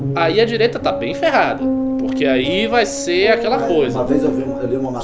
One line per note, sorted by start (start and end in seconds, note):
0.00 0.81 C#3
0.81 1.59 C#4
1.59 2.40 C4
2.43 3.21 C#4
3.21 4.02 A#3
4.07 4.45 C4
4.45 4.85 C#4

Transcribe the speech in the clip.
aí a direita tá bem ferrada. Porque aí vai ser aquela Mas, coisa. Uma vez eu, vi, eu li uma matéria.